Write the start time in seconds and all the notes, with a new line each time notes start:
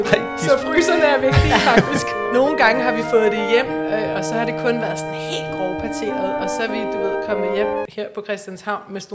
0.00 A#3 C#4 A#4 F#5
0.59 C4 D#4 G#4 D#5
1.22 C#4 F5
1.53 C4 D#4
1.80 A#3 F4 A#4 D5
2.12 G#3
2.43 G3 D#4 D#5
2.72 D#3
3.02 A#3 F5
3.34 D4
3.64 D#3 D#4 G5
5.49 D#4
5.78 D4
6.05 C4 D4 D5
6.38 B3
6.65 C4 D#4 G4
6.96 A#3
7.27 G#3 C5 F5
7.59 D4 G5
7.75 G#5